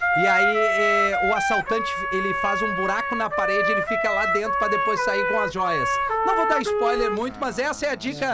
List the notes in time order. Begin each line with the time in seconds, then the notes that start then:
0.00 F5
0.54 E5
1.11 F5
1.36 G5
1.66 C#5
3.30 D5
3.86 E5
4.44 C#5
4.96 B4
5.56 C#5
6.09 A4
6.65 G#4